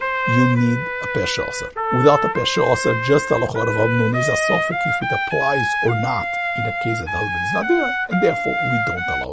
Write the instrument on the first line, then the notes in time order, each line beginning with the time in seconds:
trumpet
0.00 C5
0.56 B4
1.76 A4
2.34 C5
3.54 B4
4.13 D#5
4.71 F5
5.01 G5
5.30 G#5
5.87 F5
7.06 G#5
7.62 F#5
8.11 F5
8.97 F#5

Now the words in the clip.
you need a pesha Osar. Without a pesha Osar, just a of Amnuna is a sofek if it applies or not in a case that the husband is not there, and therefore we don't allow